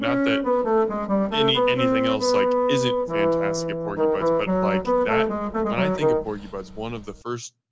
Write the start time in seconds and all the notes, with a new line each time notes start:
0.00 C#4
0.43 B3
0.64 A3
0.89 G#3
1.07 G3
1.30 A3
1.53 B3
1.75 C4
2.18 B3
3.06 E3
3.95 D#3
4.19 E3
4.46 F#3
4.84 B3
5.07 A3
5.28 G#3
5.53 A3
5.63 G#3
5.76 F#3
6.00 D#3